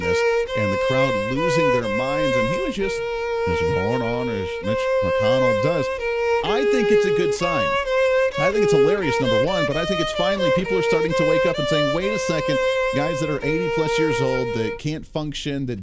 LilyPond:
\new Staff \with { instrumentName = "violin" } { \time 4/4 \tempo 4 = 130 ais'4 c''2 b'4 | c''2 ais'2~ | ais'2 c''2~ | c''4 ais'4 gis'2 |
cis''4 c''4 cis''8 gis'4 ais'8 | c''8 d''8 dis''4 d''8 c''8 ais'4 | c''4 d''4 c''2~ | c''4 ais'2. | }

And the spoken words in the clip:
this and the crowd losing their minds. And he was just, just going on as Mitch McConnell does. I think it's a good sign. I think it's hilarious, number one, but I think it's finally people are starting to wake up and saying, wait a second, guys that are 80 plus years old that can't function, that